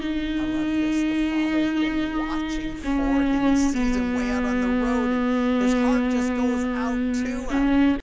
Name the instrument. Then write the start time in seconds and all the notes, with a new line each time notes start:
viola
0.00 D#4
2.84 C#4
3.73 B3
7.50 C#4